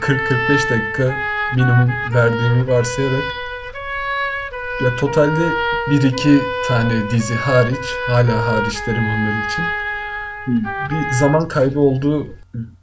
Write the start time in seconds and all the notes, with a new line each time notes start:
0.00 A4
1.07 G#4
1.58 F#4
1.87 G#4
2.10 A#4
2.67 B4
3.73 C#5
4.51 B4
5.05 A#4
6.12 B4
7.19 C#5
7.71 B4
8.26 A#4
8.73 G#4
10.64 G4
10.89 G#4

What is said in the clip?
40-45 dakika minimum verdiğimi varsayarak ya totalde bir iki tane dizi hariç hala hariç derim onlar için bir zaman kaybı olduğu